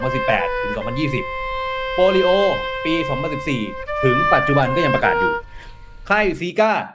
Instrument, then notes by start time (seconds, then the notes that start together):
oboe
0.00 C5
0.37 B4
0.80 C5
3.86 D5
4.63 C5
5.02 A#4